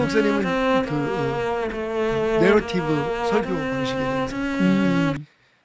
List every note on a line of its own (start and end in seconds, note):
0.00 0.42 C#4
0.43 0.84 C4
0.84 1.69 A#3
1.71 2.57 A3
2.59 3.44 A#3
3.44 4.29 C4
4.30 5.15 C#4